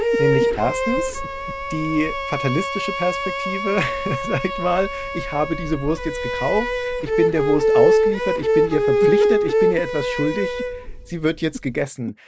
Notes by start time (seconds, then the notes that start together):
0.00 A#4
0.58 C5
1.14 C#5
5.96 B4
7.06 A4
7.34 G#4
7.59 A4
8.14 B4
8.43 A4
8.69 G#4
9.49 A4
9.76 B4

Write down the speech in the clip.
Nämlich erstens die fatalistische Perspektive, sagt mal, ich habe diese Wurst jetzt gekauft, ich bin der Wurst ausgeliefert, ich bin ihr verpflichtet, ich bin ihr etwas schuldig, sie wird jetzt gegessen.